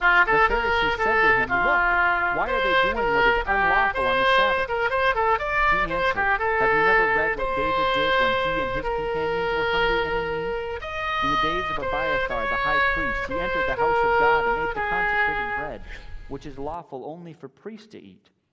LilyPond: \new Staff \with { instrumentName = "oboe" } { \time 4/4 \tempo 4 = 122 f'8 a'8 ais'4 a'4 f'4~ | f'4 c''4 ais'4 g'4 | c''4. ais'8 c''8 a'8 d''4 | c''8 g'8 a'2 c''4~ |
c''2 ais'2~ | ais'2 dis''2 | c''4 cis''2 c''4 | ais'2 gis'2 | }